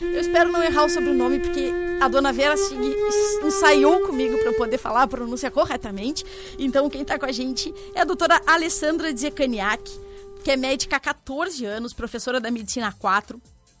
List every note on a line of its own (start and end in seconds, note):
0.01 2.38 F4
2.38 2.72 G4
2.74 3.41 G#4
3.41 4.09 G4
4.12 4.80 A4
4.80 10.92 G4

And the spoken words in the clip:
Eu espero não errar o sobrenome porque a dona Vera ensaiou comigo para eu poder falar a pronúncia corretamente. Então, quem está com a gente é a doutora Alessandra Dzekaniak, que é médica há 14 anos, professora da Medicina 4,